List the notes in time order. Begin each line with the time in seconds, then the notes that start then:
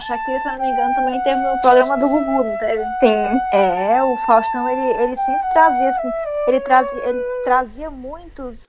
0.00 A5
0.58 G5
1.10 F#5
1.68 E5
2.77 F#5
3.74 A5
5.16 G5
5.42 F#5
5.97 E5
6.25 D5
6.52 C#5
7.07 B4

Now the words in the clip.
Shakira, se eu não me engano, também teve no programa do Gugu, não teve? Sim. É, o Faustão, ele, ele sempre trazia, assim, ele trazia, ele trazia muitos